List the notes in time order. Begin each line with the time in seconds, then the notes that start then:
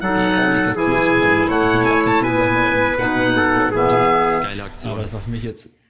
0.00 F#3 D#4 A4 F#5
0.74 E3 E4 G#4 G#5
1.48 A3 C#5 F#5
1.84 G#5
2.06 A5
2.22 B3 B4 G#5
2.98 B2 D#4 F#5
3.36 A4
3.71 E3 B3 G#4 E5